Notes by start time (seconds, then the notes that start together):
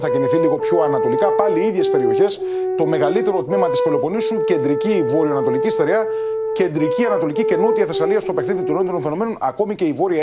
0.00 B4
0.58 A4
1.76 G4
2.37 F#4
3.47 B4
4.11 A4
6.75 B4
7.32 A4
7.91 G4
8.22 F#4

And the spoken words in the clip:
θα κινηθεί λίγο πιο ανατολικά. Πάλι οι ίδιες περιοχές. Το μεγαλύτερο τμήμα της Πελοποννήσου, κεντρική βόρειο-ανατολική στερεά κεντρική, ανατολική και νότια Θεσσαλία στο παιχνίδι του νότιων φαινομένων, ακόμη και η βόρεια